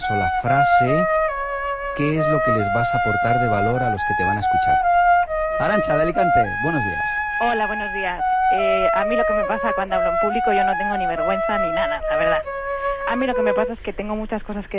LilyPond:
\new Staff \with { instrumentName = "flute" } { \time 4/4 \tempo 4 = 140 fis''4 f''4 dis''4 cis''4~ | cis''4 dis''4 f''2~ | f''8. fis''8 gis''4 fis''4 f''8.~ | f''16 dis''2 f''8. gis''4~ |
gis''2. fis''4 | e''4 dis''4 cis''4 e''4 | fis''4 gis''8 fis''8 e''2 | dis''4 cis''2 b'4 | }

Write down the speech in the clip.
sola frase qué es lo que les vas a aportar de valor a los que te van a escuchar. Arancha, de Alicante, buenos días. Hola, buenos días. Eh, a mí lo que me pasa cuando hablo en público, yo no tengo ni vergüenza ni nada, la verdad. A mí lo que me pasa es que tengo muchas cosas que